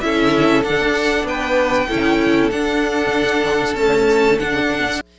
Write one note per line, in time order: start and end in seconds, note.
0.00 0.64 C#4
0.00 0.63 E4
0.00 1.26 A4
0.00 0.62 E5
0.63 1.88 D4
0.63 1.23 D4
0.63 1.26 F#5
1.23 1.86 B3
1.23 1.88 B4
1.23 2.50 G5
1.88 2.51 C#4
1.88 2.51 E4
1.88 5.01 A4
2.50 3.74 D4
2.50 3.77 D4
2.50 3.75 F#5
3.74 4.40 A3
3.74 4.37 C#4
3.74 4.38 A5
4.39 5.01 D4
4.39 5.01 F#5